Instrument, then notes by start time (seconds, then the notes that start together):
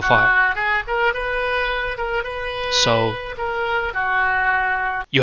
oboe
0.01 F#4
0.55 G#4
0.87 A#4
1.13 B4
1.97 A#4
2.23 B4
3.37 A#4
3.93 F#4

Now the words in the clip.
of fire. So you